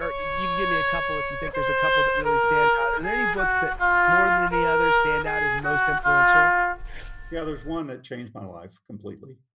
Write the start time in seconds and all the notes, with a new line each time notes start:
0.00 C#5
1.53 C5
2.24 A#4
3.03 G#4
3.36 F#4
3.79 F4
4.50 A#4
5.24 G#4
5.63 F#4
6.03 F4